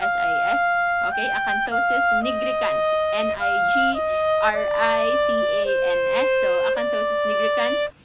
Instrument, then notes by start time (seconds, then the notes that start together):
clarinet
0.00 F5
1.11 G5
1.70 F5
2.22 D#5
3.39 F5
3.93 D#5
4.53 D5
5.65 C5
6.75 D5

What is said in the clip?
Okay, acanthosis nigricans, N-I-G-R-I-C-A-N-S. So, acanthosis nigricans,